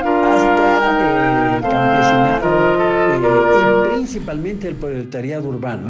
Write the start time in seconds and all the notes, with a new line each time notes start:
0.00 D4 F4 A#4 F5
0.80 D#4 G5
1.60 A3 C4 C5 F5
2.39 F3 F4 A#4 D#5
2.77 A4
3.20 A#3 A#4 D5